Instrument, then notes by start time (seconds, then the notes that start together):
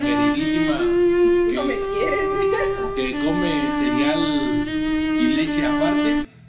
viola
0.00 D4
0.38 D#4
0.77 F4
1.56 G4
3.12 D4
4.66 D#4
5.47 D4